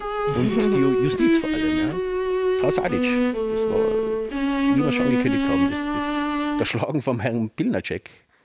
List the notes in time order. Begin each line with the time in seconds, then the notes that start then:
0.00 G#4
0.48 F#4
1.18 E4
1.41 D#4
1.91 F#4
2.88 B3
3.33 A3
4.31 C#4
4.77 B3
5.24 C#4
5.70 D4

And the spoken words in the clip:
und die Justiz vor allem. Ja. Frau Sadic, das war, wie wir schon angekündigt haben, das, das, das Schlagen vom Herrn Pilnacek